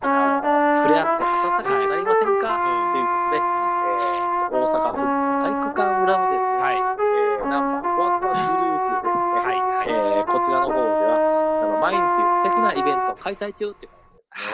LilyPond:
\new Staff \with { instrumentName = "trombone" } { \time 4/4 \tempo 4 = 146 cis'4 d'4. e'8 f'4 | g'4 a'8 g'8 f'2~ | f'2. dis'4 | cis'2 fis'2~ |
fis'4 gis'4 cis'4 f'4 | fis'2 f'4 fis'4 | dis'4 f'4 dis'2~ | dis'4 f'2 fis'4 | }